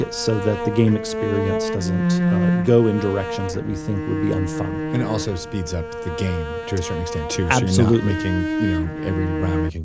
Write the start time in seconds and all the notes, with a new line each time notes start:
0.00 A#3
0.89 A3
1.78 F3
2.65 A#3
3.55 D#3
5.27 A#3
7.95 D#4
8.84 D#3